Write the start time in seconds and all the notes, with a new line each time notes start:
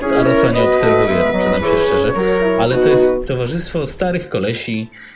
0.00 C#4 E4 G#4 C#5
0.26 A#4
0.51 B3 F#4 B4 D#5
0.80 A3
1.06 G#3 B3 E5
1.32 F#3 D#5
1.59 E3 G#4 C#5
1.87 C#3
2.15 F#3 F#4 A#4
2.40 E4
2.68 B2 D#4 F#4 B4